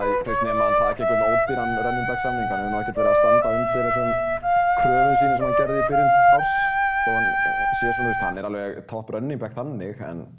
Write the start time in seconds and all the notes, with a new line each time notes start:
0.00 B4
0.26 C#5
0.44 D5
0.99 E5
1.46 F#5
2.95 D5
3.41 E5
4.42 F5
5.40 D5
5.65 D#5
5.91 F5
6.37 G5